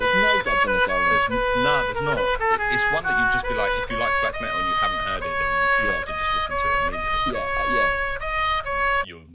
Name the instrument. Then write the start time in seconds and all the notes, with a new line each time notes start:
oboe
0.00 B4
0.45 C#5
0.66 B4
0.88 C#5
1.30 B4
1.94 A#4
2.16 B4
2.39 A4
2.58 G#4
3.03 F#4
3.43 B4
3.89 C#5
4.32 D#5
5.20 C#5
6.06 D#5
6.49 C#5
6.91 D#5
7.33 C#5
8.20 D#5
8.64 C#5